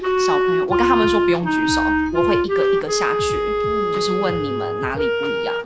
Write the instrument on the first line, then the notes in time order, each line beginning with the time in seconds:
clarinet
0.00 F#4
0.68 F4
1.42 D#4
2.11 F4
2.47 G4
2.85 G#4
4.95 A#4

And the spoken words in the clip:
小朋友，我跟他们说不用举手，我会一个一个下去，嗯，就是问你们哪里不一样。